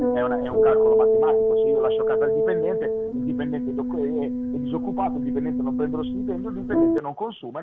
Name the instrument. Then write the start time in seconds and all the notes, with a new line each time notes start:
tuba
0.00 B3
0.52 A3
3.11 B3
6.73 E4